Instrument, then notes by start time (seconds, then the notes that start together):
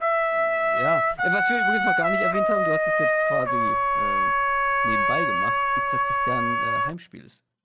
trumpet
0.00 E5
1.17 F#5
2.03 E5
2.33 D#5
3.46 C#5